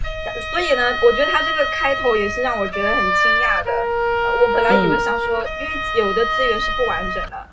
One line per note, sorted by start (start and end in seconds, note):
0.03 2.72 D#5
2.72 3.63 D5
3.65 5.45 A#4
5.45 7.26 D#5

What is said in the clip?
所以呢，我觉得他这个开头也是让我觉得很惊讶的。呃我本来以为嗯。想说，因为有的资源是不完整的，